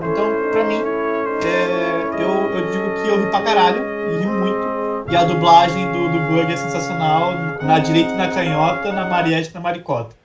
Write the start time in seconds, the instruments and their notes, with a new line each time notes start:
0.00 tuba A3, trombone C#4, horn E4, trumpet C5
0.42 horn D#4
0.83 horn E4, trumpet C#5
1.26 horn D#4, trumpet C5
1.68 horn E4, trumpet C#5
2.11 tuba G#3, trumpet D#5
2.55 tuba F#3, horn A4
3.36 tuba G#3, horn G#4
4.25 trombone C4
5.05 tuba C#3, trombone C#4, trumpet F5
7.59 tuba C4, trombone D#4, trumpet F#5
8.45 tuba C#4, trombone C#4, trumpet F5
8.88 trombone D#4, trumpet F#5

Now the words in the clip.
Então, pra mim, é, eu, eu digo que eu ri pra caralho e ri muito. E a dublagem do, do Bug é sensacional. Na direita e na canhota, na Mariette e na Maricota.